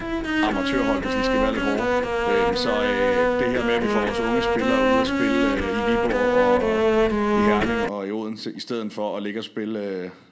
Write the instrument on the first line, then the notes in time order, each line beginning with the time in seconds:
cello
0.00 E4
0.24 D#4
0.51 C#4
1.03 C4
1.55 C#4
1.78 B3
2.03 A#3
2.53 B3
3.57 A#3
3.81 G#3
4.08 A#3
4.59 C4
5.06 C#4
5.59 A#3
6.11 B3
6.60 A3
7.10 G#3
7.64 A#3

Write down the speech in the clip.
amatørhold, hvis vi skal være lidt hårde. Øh, så øh, det her med, at vi får vores unge spillere ud og spille øh, i Viborg og i Herning og i Odense, i stedet for at ligge og spille øh,